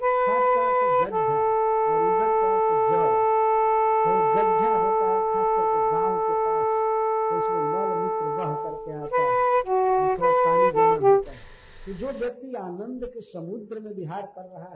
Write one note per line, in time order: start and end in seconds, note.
0.00 1.07 B4
1.09 9.10 A4
9.10 9.63 B4
9.63 10.17 F#4
10.19 10.73 B4
10.73 10.97 A4
10.97 11.24 G4